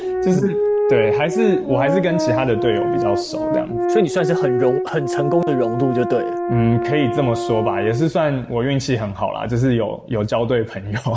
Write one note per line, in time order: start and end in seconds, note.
0.00 0.41 F#4
0.42 1.23 G#4
1.23 1.63 F#4
1.63 2.03 C#4
2.03 2.44 D#4
2.45 3.26 F4
3.27 3.67 D#4
3.68 4.05 F4
4.05 4.86 F#4
4.90 8.14 F4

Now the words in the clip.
就是。对，还是我还是跟其他的队友比较熟这样子，所以你算是很融很成功的融入就对了。嗯，可以这么说吧，也是算我运气很好啦，就是有有交对朋友。